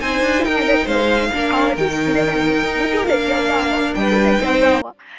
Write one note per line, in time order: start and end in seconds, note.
0.00 0.21 C4
0.00 1.31 D#4
0.00 0.44 C5
0.00 0.44 G#5
0.21 0.43 D4
0.44 0.85 D#4
0.44 0.84 A#4
0.44 0.87 G5
0.84 1.29 G#3
0.84 1.28 C5
0.84 1.75 F5
1.32 1.77 A#3
1.32 1.76 D4
1.32 3.97 A#4
1.76 2.62 D#3
1.76 3.07 D#4
1.76 3.06 G5
2.62 3.06 D#4
3.06 3.93 A#3
3.06 4.38 D4
3.06 3.94 F5
3.94 4.40 G3
3.94 4.41 B4
3.94 4.82 G5
4.38 4.82 C4
4.38 4.82 D#4
4.38 4.82 C5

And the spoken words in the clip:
一上麦的时候，就哦，就喜乐的灵不住的浇灌我，不住的浇灌我，